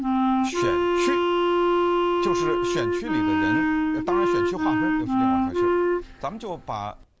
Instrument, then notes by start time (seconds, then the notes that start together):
clarinet
0.00 C4
0.52 F4
3.03 D#4
4.04 F4
4.53 D#4
5.03 C4
5.51 F4